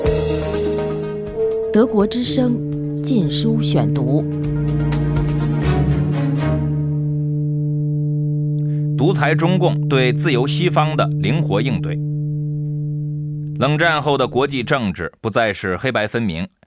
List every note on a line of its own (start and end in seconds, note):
0.00 0.44 A3
0.44 1.32 G#3
1.32 2.22 A3
2.25 14.77 D3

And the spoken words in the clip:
德国之声《禁书选读》：独裁中共对自由西方的灵活应对。冷战后的国际政治不再是黑白分明，